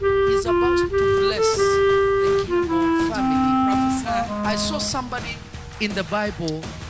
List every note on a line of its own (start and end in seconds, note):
0.00 0.43 G4
0.43 0.88 F4
0.89 1.34 G4
1.35 1.56 A4
1.56 2.45 G4
2.47 2.66 F4
2.66 3.11 E4
3.14 4.03 C4
4.03 4.25 A#3
4.25 4.92 G#3